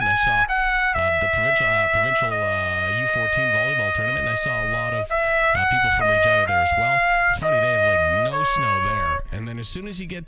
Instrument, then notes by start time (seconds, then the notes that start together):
trumpet
0.00 G#5
0.48 F#5
0.94 E5
2.30 D#5
5.09 E5
5.55 F#5
6.00 D#5
6.47 F5
7.41 D#5
8.31 C#5